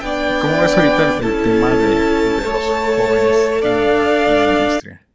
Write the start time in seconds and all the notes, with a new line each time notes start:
0.00 B3 D4 D5 G5
1.22 C#4 E4 A4 A5
2.42 A3 A4 C#5
3.61 D4 D5 F5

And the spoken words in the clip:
¿Y cómo ves ahorita el, el tema de, de, los jóvenes en la, en la industria?